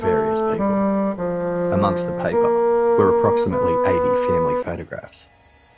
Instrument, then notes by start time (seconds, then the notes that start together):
bassoon
0.00 A3
0.57 G3
1.16 F3
2.31 A#3
3.50 B3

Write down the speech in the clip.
various people. Amongst the paper were approximately 80 family photographs.